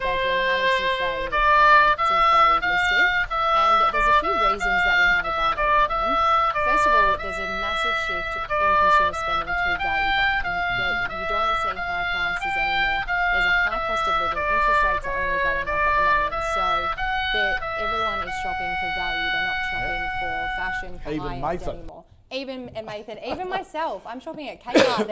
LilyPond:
\new Staff \with { instrumentName = "oboe" } { \time 4/4 \tempo 4 = 92 c''2 d''4 e''4 | f''4 e''4 d''8 e''8 f''4 | e''8 d''8 e''4 d''4 e''4~ | e''4 d''4 e''8 f''8 g''4 |
f''4 e''4 f''4 g''4 | f''4 e''4 d''4 cis''4 | d''4 e''4 fis''4 e''4 | fis''1 | }